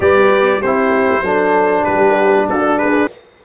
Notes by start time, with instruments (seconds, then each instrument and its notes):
0.00 tuba G3, trombone G4, horn B4, trumpet D5
0.61 tuba C4, trombone E4, horn G4, trumpet C5
1.20 tuba F#3, trombone D4, horn A4
1.82 tuba G3, horn G4, trumpet B4
2.48 tuba D4, horn F#4, trumpet A4
2.78 horn G#4, trumpet B4